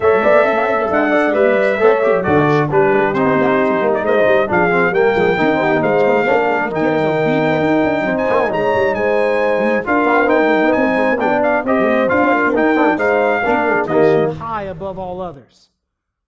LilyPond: <<
  \new Staff \with { instrumentName = "trumpet" } { \time 4/4 \tempo 4 = 134 e''2 fis''4 e''4~ | e''4 d''4 b'4 c''4~ | c''8. d''16 dis''4 f''4 g''4~ | g''4 f''2 g''4~ |
g''2~ g''16 gis''8. ais''4 | gis''2 f''4 g''4 | gis''4 g''8 f''8 dis''4 f''4 | g''4 f''2 dis''4 | }
  \new Staff \with { instrumentName = "horn" } { \time 4/4 cis''8 d''8 e''4. d''4. | cis''4 a'4 g'2~ | g'4 c''4 gis'4 ais'8 gis'8 | ais'8 g'8 c''4 ais'2~ |
ais'2 c''4 cis''4 | c''2 ais'2 | c''4 d''4 c''4. ais'8~ | ais'4 c''4 ais'8 gis'8 g'4 | }
  \new Staff \with { instrumentName = "trombone" } { \time 4/4 a'2. b'4 | a'8 g'8 fis'4 d'4 dis'4~ | dis'2 d'8 c'8 ais4 | dis'2 d'4 dis'4~ |
dis'1~ | dis'2 f'4 dis'4~ | dis'4 d'4 g'4 f'4 | dis'8 d'8 dis'4 d'4 ais4 | }
  \new Staff \with { instrumentName = "tuba" } { \time 4/4 a8 b8 cis'4 d'4 g4 | a4 d4 g4 c'4~ | c'8 ais8 gis8 g8 f4 g8 f8 | dis4 gis4 ais4 dis4~ |
dis4 dis'8 d'8 c'8 ais8 gis8 g8 | gis2 d'4 dis'4 | c'4 b4 c'4 d'4 | dis'4 gis4 ais4 dis4 | }
>>